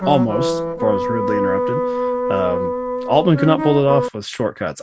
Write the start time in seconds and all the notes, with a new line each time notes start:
0.00 F#3
0.27 E3
0.76 B3
3.33 C#4
3.56 D#4
3.86 B3